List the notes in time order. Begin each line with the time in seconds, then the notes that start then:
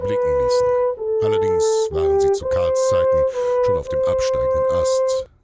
0.00 B4
0.97 A4
1.90 G4
2.41 C5
3.33 B4
3.85 C5